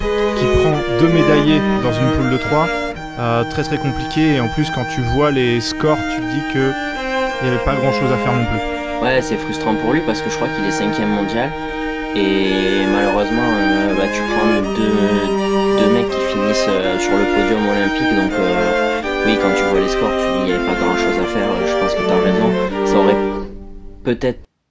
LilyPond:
<<
  \new Staff \with { instrumentName = "violin" } { \time 4/4 \tempo 4 = 82 dis''4 d''4 dis''4 f''4 | g''1 | f''8 g''2 f''4.~ | f''8 g''2.~ g''8~ |
g''4 gis''4 g''4 gis''4 | ais''2 dis''4 f''4 | g''4 f''4 g''8 f''8 dis''4 | f''4 d''4.~ d''16 c''16 ais'4 | }
  \new Staff \with { instrumentName = "violin" } { \time 4/4 b'4 ais'2.~ | ais'1~ | ais'4. c''2 ais'8~ | ais'1~ |
ais'2. c''8 d''8 | dis''4 d''4 c''4 ais'4~ | ais'4 c''4 g'2 | f'4. g'8 a'4 g'4 | }
  \new Staff \with { instrumentName = "viola" } { \time 4/4 gis'8 fis'8 f'4 dis'4. d'8 | dis'1~ | dis'2.~ dis'8 d'8~ | d'8 dis'2.~ dis'8~ |
dis'4 f'4 dis'4. f'8 | g'2. f'4 | dis'2 d'4 c'4~ | c'4 ais4 a4 d'4 | }
  \new Staff \with { instrumentName = "cello" } { \time 4/4 gis4 ais8 gis8 g8 dis8 ais4 | dis2.~ dis8 dis'8~ | dis'4 d'8 c'8 ais8 gis4 ais8~ | ais8 dis2.~ dis8 |
dis'4 d'4 dis'4 gis4 | g2 c'4 d'4 | dis'4 a4 b4 c'4 | a4 ais4 fis4 g4 | }
>>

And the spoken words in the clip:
qu'il prend deux médaillés dans une poule de 3, très très compliqué, et en plus quand tu vois les scores, tu te dis que il n'y avait pas grand chose à faire non plus. Ouais, c'est frustrant pour lui parce que je crois qu'il est cinquième mondial. Et malheureusement, euh, bah, tu prends deux, deux mecs qui finissent euh, sur le podium olympique. Donc euh, oui, quand tu vois les scores, tu dis il n'y avait pas grand-chose à faire. Je pense que tu as raison. Ça aurait peut-être